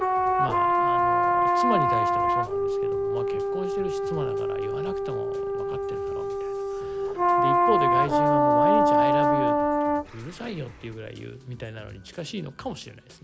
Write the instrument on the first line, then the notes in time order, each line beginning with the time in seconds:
trombone
0.00 F#4
0.51 F4
2.46 G4
7.14 F4
8.08 D4